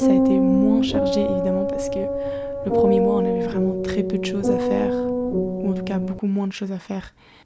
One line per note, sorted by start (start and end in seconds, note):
0.00 0.88 C4
0.92 2.69 C#4
2.70 3.52 A#3
3.52 4.40 F#3
4.43 5.31 B3
5.31 6.19 F#3